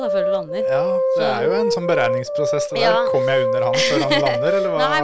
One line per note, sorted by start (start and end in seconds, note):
0.00 0.44 D5
0.47 1.35 C5
1.35 1.79 A#4
1.79 2.24 C5
2.25 2.69 D5
2.69 4.01 C5
4.01 4.90 D5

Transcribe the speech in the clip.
da, før du lander. Ja, det Så- er jo en sånn beregningsprosess. Det der. Ja. Kommer jeg under han før han lander, eller hva? Nei,